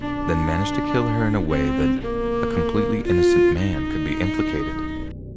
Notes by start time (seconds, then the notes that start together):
0.01 D4
1.49 C4
2.03 A#3
3.05 F4
3.56 D#4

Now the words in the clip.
then managed to kill her in a way that a completely innocent man could be implicated?